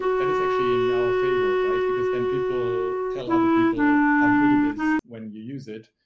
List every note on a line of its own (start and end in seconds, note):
0.00 3.22 F#4
3.27 3.74 E4
3.74 4.74 D4
4.75 4.99 D#4